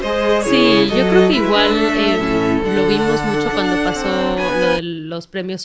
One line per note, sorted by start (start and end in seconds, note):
0.00 0.46 G#3
0.00 0.46 G#4
0.00 0.43 C5
0.00 0.42 D#5
0.42 0.89 C#3
0.42 0.89 E4
0.42 0.87 G#4
0.42 0.85 C#5
0.88 1.33 F#3
0.88 1.32 F#4
0.88 1.33 A4
0.88 1.31 D#5
1.31 1.75 G#3
1.31 1.53 E4
1.31 1.75 B4
1.31 2.61 E5
1.53 2.19 D4
1.75 2.18 A3
1.75 4.36 A4
2.18 2.62 A2
2.18 2.62 C#4
2.63 3.50 D3
2.63 4.79 D4
2.63 4.37 F#5
3.51 3.93 D4
3.93 4.37 C4
4.37 4.79 B3
4.37 4.79 B4
4.37 4.79 G#5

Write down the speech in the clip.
Sí, yo creo que igual em, lo vimos mucho cuando pasó lo de los premios